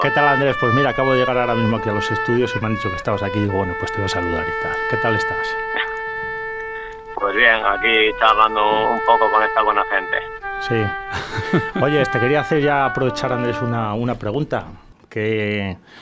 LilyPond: \new Staff \with { instrumentName = "oboe" } { \time 4/4 \tempo 4 = 138 a'4 d''4 cis''4 b'4 | a'4. b'8 cis''4 b'4 | a'1~ | a'1~ |
a'8 cis''4 fis'4 b'4 a'8~ | a'1 | g'2 a'4 g'4~ | g'4 fis'4 d'2 | }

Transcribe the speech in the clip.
¿Qué tal, Andrés? Pues mira, acabo de llegar ahora mismo aquí a los estudios y me han dicho que estabas aquí. Digo, bueno, pues te voy a saludar y tal. ¿Qué tal estás? Pues bien, aquí charlando un poco con esta buena gente. Sí. Oye, te quería hacer ya aprovechar, Andrés, una, una pregunta. Que